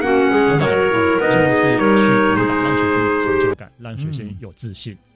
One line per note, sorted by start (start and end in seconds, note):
0.00 0.29 A#3
0.00 0.61 C#4
0.00 0.30 F#4
0.00 0.60 F#5
0.30 0.59 G#3
0.30 0.60 G#4
0.59 1.18 F#3
0.59 0.90 F#4
0.59 1.48 A#4
0.59 1.19 C#5
0.90 1.20 E4
1.19 1.78 B3
1.19 3.53 D#4
1.19 1.78 D#5
1.48 1.77 G#4
1.78 2.37 G3
1.78 2.37 A#4
1.78 2.36 C#5
2.36 3.53 G#3
2.36 3.24 G#4
2.36 3.53 C5
3.24 3.53 G4